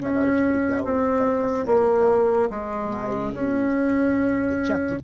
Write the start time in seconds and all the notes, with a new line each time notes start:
0.00 C#4
0.84 C4
1.66 A#3
2.49 G#3
3.33 C#4